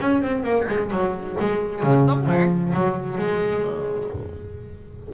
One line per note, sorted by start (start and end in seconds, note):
0.00 0.22 C#4
0.22 0.43 C4
0.43 0.66 A#3
0.68 0.90 G#3
0.90 1.36 F#3
1.39 1.83 G#3
1.83 2.26 C#3
2.26 2.72 F3
2.73 3.18 F#3
3.18 4.10 G#3